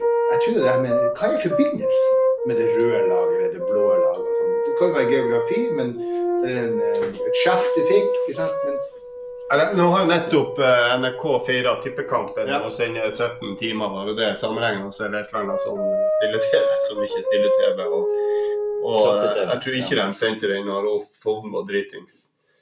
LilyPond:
\new Staff \with { instrumentName = "horn" } { \time 4/4 \tempo 4 = 101 ais'4 c''8 d''8 dis''8 d''8 c''4 | ais'2 c''4 ais'4~ | ais'2 f'4 ais'4 | b'2 cis''4 b'4~ |
b'1~ | b'1~ | b'2 cis''8 dis''4 cis''8~ | cis''8 c''16 ais'16 c''4 gis'2 | }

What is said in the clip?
jeg tror det her med, hva er forbindelsen med det røde laget eller det blå laget? og Sånn? Det kan jo være geografi, men, eller en, et sjef du fikk. ikke sant? Men Nå har jo nettopp eh, NRK feira tippekampen Ja. og sender 13 timer, var det det sammenhengende, eller et eller annet sånn stille-TV som ikke er stille-TV. Og, og jeg tror ikke de sendte den når Rolf Folden var dritings.